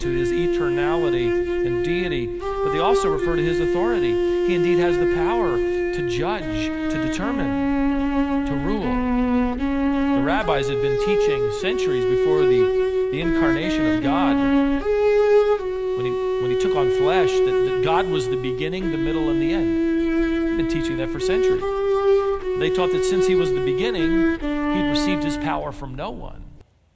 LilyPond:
\new Staff \with { instrumentName = "viola" } { \time 4/4 \tempo 4 = 75 f'2. g'4 | f'1 | dis'4 cis'2 b4 | cis'4 gis'4. fis'4.~ |
fis'8 e'8 dis'8 cis'4 gis'4 fis'8~ | fis'2.~ fis'8 e'8~ | e'2~ e'8 fis'8 g'4 | fis'2 e'8 d'4. | }